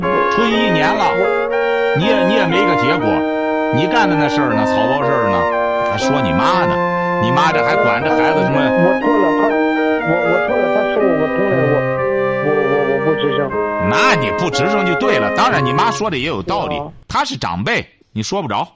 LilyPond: <<
  \new Staff \with { instrumentName = "trumpet" } { \time 4/4 \tempo 4 = 120 cis''4 dis''4 f''4 g''4 | gis''4 f''4 g''2~ | g''4 a''4 ais''4 g''4~ | g''4 a''2 f''4 |
g''4 gis''4 ais''4 g''4 | f''4 g''4 dis''2 | d''2. c''4~ | c''4 f''4 dis''4 cis''4 | }
  \new Staff \with { instrumentName = "horn" } { \time 4/4 gis'2 cis''2 | c''4 ais'2.~ | ais'4 c''4 d''2 | c''2. d''4 |
ais'4 c''4 ais'4. dis''8 | d''2~ d''8 b'8 c''4~ | c''4 ais'2 gis'4~ | gis'1 | }
  \new Staff \with { instrumentName = "trombone" } { \time 4/4 f'4 dis'4 ais'8 gis'8 ais'4 | dis'4 f'4 dis'2~ | dis'16 d'8. dis'4 f'2 | e'4 f'2. |
dis'2 f'4 dis'8 ais'8~ | ais'8 gis'8 g'2.~ | g'2. dis'4~ | dis'4 cis'4 c'4 f'4 | }
  \new Staff \with { instrumentName = "tuba" } { \time 4/4 cis'4 c'4 ais2 | c'4 d'4 dis'2 | d'4 c'4 ais2 | c'4 f2 ais4 |
dis'8 cis'8 c'4 d'4 dis'4 | ais4 b4 c'4 c4 | g2. gis4~ | gis4 cis'4 gis4 cis4 | }
>>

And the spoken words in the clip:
出去一年了，我你也你也没个结果，你干的那事儿呢，草包事儿呢，你还说你妈呢？你妈这还管着孩子什么？我错了，他我我错了，他说我，我从来我我我我不吱声。那你不吱声就对了。当然，你妈说的也有道理对啊，她是长辈，你说不着。